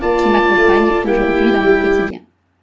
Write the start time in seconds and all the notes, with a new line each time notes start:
0.00 A#3 F4 D5 A5
0.56 A3
1.04 A#3 E4 G4 G5
1.60 G3